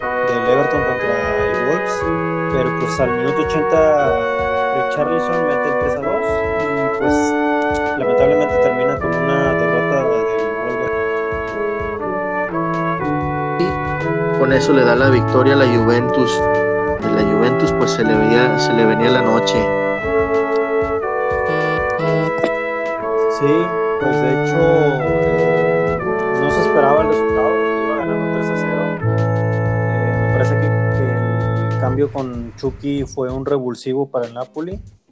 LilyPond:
<<
  \new Staff \with { instrumentName = "trumpet" } { \time 4/4 \tempo 4 = 60 dis''2 cis''2 | fis''4 d''4 e''4 fis''4 | e''4 d''4 cis''2 | d''8 cis''8 b'2 a'4 |
d''4 e''4 fis''4 e''4~ | e''4 d''4 e''4 cis''4 | fis''4 e''4 d''4 cis''4 | b'4 a'2. | }
  \new Staff \with { instrumentName = "horn" } { \time 4/4 b'2. ais'4 | cis''4 b'4 a'2 | b'4 gis'4 a'2~ | a'2 gis'4 e'4 |
a'4 g'4 fis'4 b'4 | a'4 b'2 a'4~ | a'4 gis'4 fis'4 e'4~ | e'8 d'8 cis'2. | }
  \new Staff \with { instrumentName = "trombone" } { \time 4/4 fis'4 gis'2 fis'4~ | fis'2 e'4 d'4 | b4 e'2. | d'8 e'8 fis'4 e'8 d'8 cis'4 |
d'4 cis'4 d'2 | cis'4 fis'4 e'2 | d'8 cis'8 b4 a2 | gis4 e2. | }
  \new Staff \with { instrumentName = "tuba" } { \time 4/4 b8 ais8 gis8 fis8 e4 fis4 | ais4 b4 cis'4 d'4 | gis4 e4 a4. gis8 | fis8 e8 d4 e4 a,4 |
fis4 e4 d4 g4 | a2 gis4 a4 | d4 e4 fis8 gis8 a4 | e4 a,2. | }
>>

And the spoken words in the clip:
del Everton contra el Wolves. Pero pues al minuto 80 Richarlison mete el 3 a 2 y pues lamentablemente termina con una derrota del Wolverhampton. Y con eso le da la victoria a la Juventus. De la Juventus, pues se le veía, se le venía la noche. Sí, pues de hecho em, no se esperaba el resultado, iba ganando 3 a 0. Eh, me parece que, que, el cambio con Chucky fue un revulsivo para el Napoli